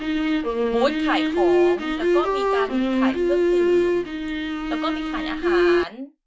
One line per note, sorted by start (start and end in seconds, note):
0.00 0.44 D#4
0.44 0.88 A#3
0.88 1.33 D#4
1.33 1.78 F4
1.78 2.01 D#4
2.01 2.23 F4
2.24 2.68 G4
2.68 3.13 C4
3.14 4.04 F4
4.05 5.41 D#4
5.42 5.83 F4